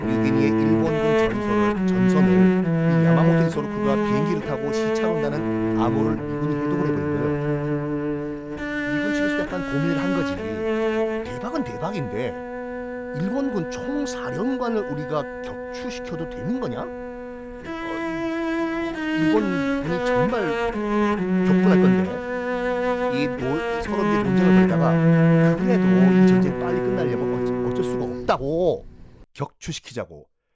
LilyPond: \new Staff \with { instrumentName = "cello" } { \time 4/4 \tempo 4 = 68 a,4 a8 gis8 fis4 e4 | gis4 a4 a,4 d4~ | d4.~ d16 d'4 cis'4 a16~ | a8. b2.~ b16~ |
b1 | e'4. dis'8 cis'8 b8 ais8 gis8 | fis4 b4. ais8 gis8 fis8 | e4 fis4 b,2 | }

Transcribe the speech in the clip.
뉴기니의 일본군 전설을 전선을 이 야마모토 이소로쿠가 비행기를 타고 시찰 온다는 암호를 미군이 해독을 해버린 거예요. 미군 측에서도 약간 고민을 한 거지. 대박은 대박인데 일본군 총사령관을 우리가 격추시켜도 되는 거냐? 어, 이, 어, 일본군이 정말 격분할 건데 이, 노, 이 서로 이제 논쟁을 벌이다가 그래도 이 전쟁 빨리 끝나려면 어쩌, 어쩔 수가 없다고 격추시키자고